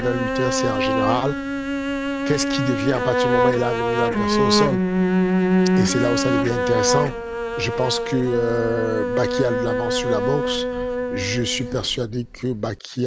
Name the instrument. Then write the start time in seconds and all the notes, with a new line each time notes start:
cello
0.00 C4
1.18 C#4
2.97 B3
3.53 A#3
4.14 G#3
4.69 F#3
5.87 C#4
6.48 B3
7.07 A#3
8.24 B3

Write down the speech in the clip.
d'un lutteur, c'est en général, qu'est-ce qui devient à partir du moment où il a amené l'adversaire au sol? Et c'est là où ça devient intéressant. Je pense que euh, Baki a de l'avance sur la boxe. Je suis persuadé que Baki